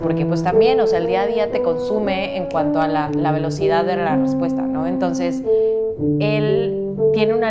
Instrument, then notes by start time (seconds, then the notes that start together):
tuba
0.00 E3
0.52 A3
0.99 A#3
1.51 B3
2.04 C#4
2.56 D4
3.06 D3
3.58 G3
4.08 C4
5.44 A3
5.98 D3
6.46 G3
6.97 A3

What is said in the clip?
porque pues también, o sea, el día a día te consume en cuanto a la, la velocidad de la respuesta, ¿no? Entonces, él tiene una